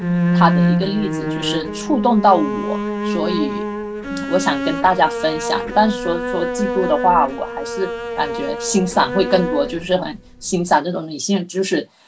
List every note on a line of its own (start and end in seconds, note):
0.00 0.81 F3
0.83 1.64 D#3
1.64 4.03 G#3
4.03 4.84 C#4
4.86 5.68 A#3
5.70 7.29 B3
7.29 8.91 A#3
8.92 9.73 B3